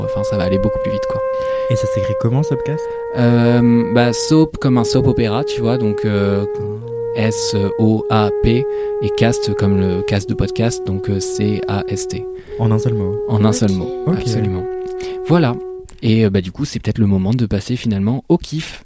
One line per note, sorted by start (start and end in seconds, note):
0.00 2.26 C5
2.27 4.53 A#4
4.54 6.81 G#4
6.81 7.91 A#4
7.91 10.18 G#4
10.19 12.46 F#4
12.47 13.61 G#4
13.61 15.87 F#4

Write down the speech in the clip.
Enfin, ça va aller beaucoup plus vite, quoi. Et ça s'écrit comment, Euh, bah soap comme un soap opéra, tu vois. Donc euh, S-O-A-P et cast comme le cast de podcast, donc euh, C-A-S-T. En un seul mot. En un seul mot, absolument. Voilà. Et euh, bah, du coup, c'est peut-être le moment de passer finalement au kiff.